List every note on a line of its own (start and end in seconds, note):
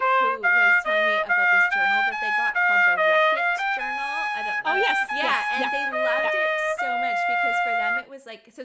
0.00 0.40 C5
0.42 0.84 F5
0.84 1.26 D#5
1.28 1.70 F5
1.71 2.11 G5
2.11 2.54 G#5
2.54 2.96 F5
2.96 3.36 D#5
3.36 3.57 F5
3.58 3.79 G5
3.79 4.63 G#5
4.65 5.07 G5
5.07 5.92 G#5
5.92 6.76 D#5
6.77 8.04 F5